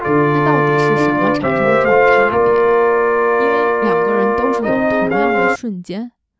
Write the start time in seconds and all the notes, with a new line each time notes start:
0.00 D3 F4 A4 D5
0.96 D4
1.17 B4
1.42 C4 G4 C5 E5
1.64 A#3
1.85 A3 F4 F5
2.32 A#3 A#4 D5
4.62 C4 D#4 D#5
4.87 G#4
5.10 C#4 F5
5.33 C4